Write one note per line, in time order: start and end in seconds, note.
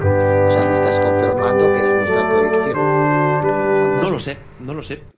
0.00 1.37 G2
0.00 2.06 B3
0.00 1.35 D4
0.00 1.36 G4
1.35 2.05 G3
1.35 2.03 G4
1.35 2.74 D5
2.05 2.72 F#3
2.05 2.74 A3
2.05 2.74 A4
2.72 3.40 D3
2.72 4.10 D4
2.72 3.08 G4
2.72 3.42 C5
3.09 3.40 F#4
3.40 4.10 G3
3.40 4.09 G4
3.40 4.11 B4